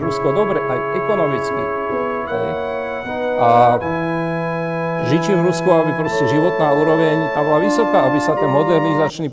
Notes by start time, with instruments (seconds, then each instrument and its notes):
0.00 tuba C#3, trombone E4, horn G#4, trumpet C#5
1.50 tuba C#4
1.90 tuba B3
2.27 tuba A#3, horn C#5, trumpet F#5
3.04 tuba B3, trombone D#4, horn B4
3.80 tuba E3, trombone E4, trumpet G#5
6.04 tuba A3, horn C#5, trumpet A5
7.58 tuba D4, trombone F4, horn D5
8.35 tuba G3, trumpet A#5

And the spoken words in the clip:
Rusko dobre, aj ekonomicky, hej, a žičím Rusku, aby proste životná úroveň tam bola vysoká, aby sa ten modernizačný